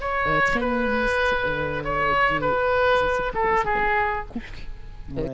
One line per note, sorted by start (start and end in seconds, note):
0.00 0.60 C#5
0.60 1.83 B4
1.84 2.40 C#5
2.40 3.32 B4
3.34 3.65 A4
3.65 4.26 G#4